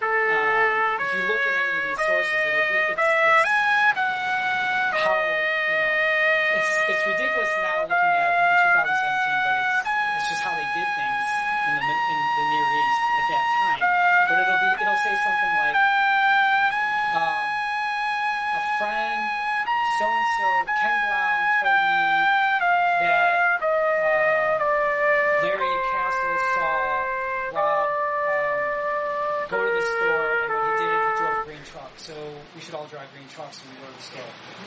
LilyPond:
\new Staff \with { instrumentName = "trumpet" } { \time 4/4 \tempo 4 = 61 a'4 cis''4 dis''4 e''8 gis''8 | fis''4 dis''2. | f''4 fis''4 gis''2 | ais''2 f''8 fis''8 gis''4 |
g''4 gis''2. | ais''4 gis''4 g''4 f''4 | dis''4 d''4 c''2 | d''2 ais'4 a'4 | }